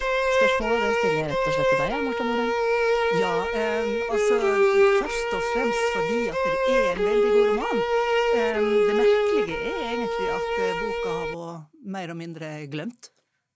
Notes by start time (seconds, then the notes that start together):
0.00 C5
0.61 A#4
1.29 C5
1.89 A#4
4.10 G#4
4.40 G4
5.05 A#4
6.32 C5
6.97 G#4
7.60 A#4
8.53 G#4
9.49 A#4